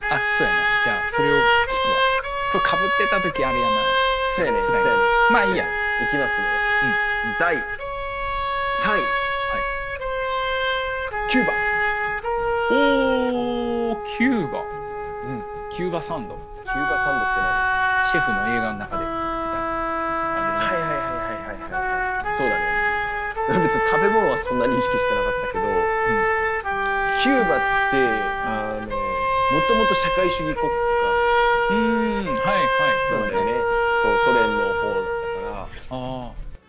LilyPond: \new Staff \with { instrumentName = "oboe" } { \time 4/4 \tempo 4 = 54 gis'4 ais'8 c''8 cis''4 c''4 | ais'4 gis'2 cis''4~ | cis''4 c''4 gis'4 ais'4 | gis'2. fis'4~ |
fis'4 e'2~ e'8 fis'8 | gis'4 a'4 b'4 a'4 | g'2 c''4. ais'8~ | ais'4 c''4 ais'2 | }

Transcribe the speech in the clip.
あ、そうやな。じゃあ、それを聞くわ。これかぶってた時あれやな。つそうやねそうやね。まあいいや。いきますね、うん第 3位 はい。キューバ、ほー、キューバ。うん、キューバサンド。キューバサンドって何？シェフの映画の中で食ってた。あれはいはいはいはいはいはいはいそうだね別に食べ物はそんなに意識してなかったけどうん。キューバってあのもともと社会主義国家うーん、はいはい。なそうだよね。そうソ連の方だったからあ